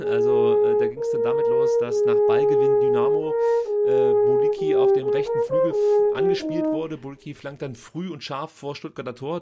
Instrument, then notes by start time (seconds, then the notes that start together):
horn
0.00 G#4
0.96 A#4
1.87 G#4
3.22 A#4
3.65 G#4
4.57 G4
5.01 G#4
5.25 A#4
5.49 C5
5.70 G#4
6.15 G4
6.40 D#4